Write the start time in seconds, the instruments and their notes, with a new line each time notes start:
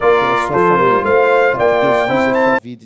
0.00 tuba A#3, trombone F4, horn A#4, trumpet D5
0.52 tuba F3, horn A4, trumpet C5
0.76 tuba G3, horn A#4
1.03 tuba A3, horn C5, trumpet F5
1.56 tuba A#3, horn D5, trumpet G5
2.08 tuba C4, trombone E4, horn C5
2.34 trumpet A5